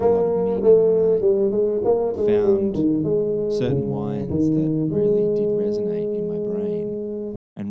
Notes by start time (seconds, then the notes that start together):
0.00 A#3
0.62 A3
1.21 G3
1.51 G#3
1.84 A#3
2.17 G#3
2.42 G3
2.74 D#3
3.03 G#3
3.68 C#3
4.30 D#3
4.90 G#3